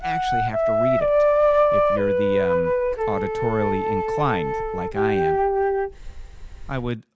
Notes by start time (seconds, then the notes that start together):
0.00 F#5
0.51 E5
1.00 D5
1.96 B4
2.96 A4
4.93 G4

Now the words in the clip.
actually have to read it if you're the um, auditorially inclined, like I am. I would